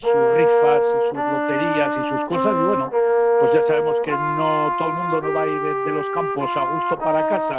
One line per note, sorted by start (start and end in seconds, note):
0.03 1.14 A#3
1.14 2.31 D4
2.32 2.90 C4
2.90 4.07 A#3
4.09 5.22 F4
5.22 6.38 G4
6.39 6.97 F4
7.00 7.56 D#4